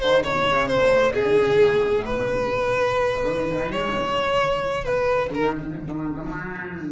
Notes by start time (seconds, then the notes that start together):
0.00 C5
0.23 C#5
0.67 C5
1.13 G#4
2.05 B4
3.71 C#5
4.84 B4
5.34 A#4